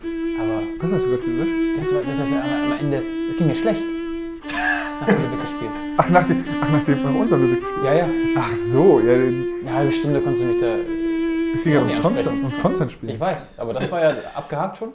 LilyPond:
\new Staff \with { instrumentName = "viola" } { \time 4/4 \tempo 4 = 149 e'2 fis'4 e'4~ | e'8 fis'8 cis'4 d'4 e'4~ | e'2. d'4~ | d'2. c'4 |
d'4 c'4 f'4 g'4 | e'4 f'2. | e'4 f'2 e'4~ | e'4 d'4 cis'4 d'8 fis'8 | }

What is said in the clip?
Aber Was hast du gerade gesagt? das war das ist aber am Ende, es ging mir schlecht. Nach dem Lübbecke-Spiel. Ach, nach dem, ach, nach dem, nach unserem Lübeck gespielt. Ja, ja. Ach so, ja, den, Eine halbe Stunde konntest du mich da. es ging ja ums Konstant, Ja. Konstant-Spiel. Ich weiß, aber das war ja abgehakt schon.